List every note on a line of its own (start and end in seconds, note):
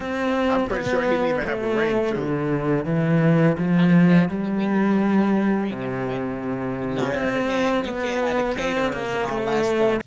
0.00 0.69 C4
0.70 1.42 B3
1.44 2.15 A3
2.15 2.85 D3
2.85 3.56 E3
3.57 4.29 F3
4.29 5.70 G3
5.70 7.13 C3
7.13 7.84 C4
7.84 8.56 B3
8.57 8.92 C4
8.92 9.28 A#3
9.29 10.00 A3